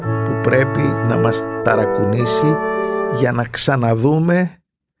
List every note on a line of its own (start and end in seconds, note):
0.00 1.11 A2
0.00 1.64 C#4
0.00 2.20 E4
0.00 2.17 A4
1.11 1.66 A3
1.64 2.17 G3
1.64 2.18 B3
2.17 3.26 F#3
2.17 3.29 A3
2.17 2.73 A4
2.17 3.27 D5
2.73 3.27 G4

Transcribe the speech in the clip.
που πρέπει να μας ταρακουνήσει για να ξαναδούμε